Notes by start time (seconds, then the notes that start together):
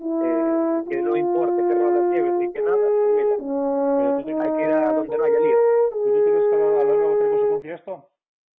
0.00 E4
0.86 F4
2.54 G#4
3.38 C#4
4.22 D#4
5.08 A#4
5.91 G#4